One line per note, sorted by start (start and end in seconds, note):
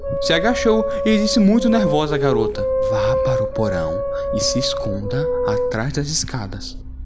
0.00 1.50 C#5
1.52 2.02 C5
2.05 2.53 G#4
2.53 3.50 C5
3.50 5.00 C#5
5.01 5.75 B4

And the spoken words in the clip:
se agachou e disse muito nervosa à garota: Vá para o porão e se esconda atrás das escadas.